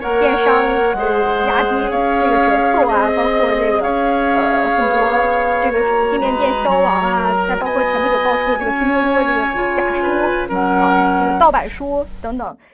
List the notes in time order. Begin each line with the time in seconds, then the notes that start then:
0.00 A#3 A#4 C#5 F#5
0.93 G#3 G#4 C5
1.90 C#4 C#5 F5
2.88 C4 D#5
3.81 C#4 C#5 F5
4.79 B3
5.73 A#3 F#4 A#5
6.20 G#3 B4
6.67 F#3 C#5
7.16 A#4
7.61 B3 D#5 G#5
8.59 C#4 C#5
9.54 C#3 F4
10.02 B4
10.48 F#3 C#4 A#4 F#5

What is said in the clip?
电商呃压低这个折扣啊，包括这个呃很多这个地面店消亡啊，再包括前不久爆出的这个拼多多这个假书。啊，这个盗版书等等